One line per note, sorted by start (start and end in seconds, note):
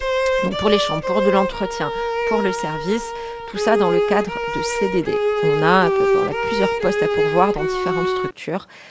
0.00 0.50 C5
0.51 1.01 D5
1.02 1.51 C5
1.51 3.53 A#4
3.53 4.27 G#4
4.27 5.02 A#4
5.05 5.80 G#4
5.80 6.31 G4
6.31 6.80 A#4
6.80 7.55 G#4
7.58 8.31 F#4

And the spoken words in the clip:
Donc pour les chambres, pour de l'entretien, pour le service, tout ça dans le cadre de CDD. On a, on a plusieurs postes à pourvoir dans différentes structures,